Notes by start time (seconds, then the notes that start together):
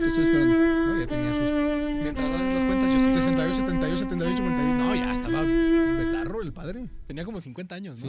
0.00 E4
1.09 D4
2.14 C4
4.22 B3
5.27 E4